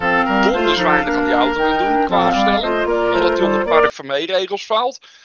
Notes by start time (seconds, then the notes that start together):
0.00 F3 C4 A4 F5
0.25 G3 A#4
0.51 A3 F4 C5
0.76 F3 D#4 A4
1.02 A#3 D4 A#4
1.56 D#3 D#4 G5
1.83 D4
2.08 F3 C4 A4 F5
2.33 G3 D5
2.61 A3 F4 C5 D#5
2.84 A#3 A#4 D5
3.12 A3 C5
3.38 G3 A4
3.64 A#3 A#4 D5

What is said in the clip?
donders weinig aan die auto kan doen qua Ja. afstelling, ja. omdat die onder het Park van regels valt.